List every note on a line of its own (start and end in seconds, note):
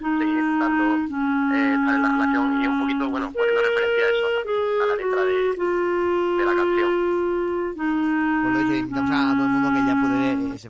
0.00 1.08 D#4
1.08 3.30 C#4
3.34 4.44 A#4
4.44 4.98 G#4
4.98 5.54 F#4
5.56 7.75 F4
7.75 8.86 D#4
8.87 10.54 C#4